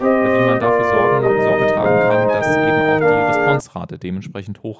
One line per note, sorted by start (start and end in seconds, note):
0.00 0.60 C4
0.00 0.60 G4
0.00 0.61 C5
0.00 0.60 D#5
0.60 0.90 A#3
0.60 1.22 F4
0.60 1.80 A#4
0.60 1.20 D5
0.93 1.21 G#3
1.21 1.80 G3
1.21 3.02 D#4
1.21 1.81 D#5
1.80 2.40 G#3
1.80 2.39 C5
1.80 2.11 F5
2.11 2.26 G5
2.28 2.40 G#5
2.39 3.29 A#4
2.39 3.00 G5
2.46 3.00 D#3
3.00 3.60 A#3
3.00 3.60 D4
3.00 3.60 F5
3.30 3.60 G#4